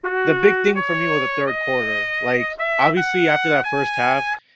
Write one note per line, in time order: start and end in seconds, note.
0.03 0.75 F#4
0.75 1.46 C#5
1.46 2.56 D#5
2.58 2.95 E5
2.95 3.64 F#5
3.64 4.37 G#5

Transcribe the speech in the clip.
the big thing for me was the third quarter. Like obviously after that first half,